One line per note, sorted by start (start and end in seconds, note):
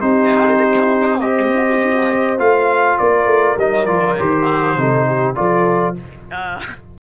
0.00 2.38 C4
0.00 1.20 D#4
0.00 1.19 G4
0.00 1.19 C5
1.20 2.38 G4
1.20 2.99 C5
1.20 2.39 D#5
2.38 2.98 A3
2.38 3.56 F4
2.38 2.98 F5
2.98 3.25 A#3
2.98 4.77 A#4
2.98 3.57 D5
3.25 3.55 A3
3.57 3.86 G3
3.57 3.87 D#4
3.57 3.85 D#5
3.85 4.16 F3
3.85 4.17 F4
3.85 4.15 D5
4.17 4.76 D#3
4.17 4.76 G4
4.17 5.35 C5
4.76 5.35 C3
4.76 5.35 D#4
4.76 5.06 A4
5.06 5.36 G4
5.35 5.98 F3
5.35 5.94 F4
5.35 5.95 A4
5.35 5.94 D5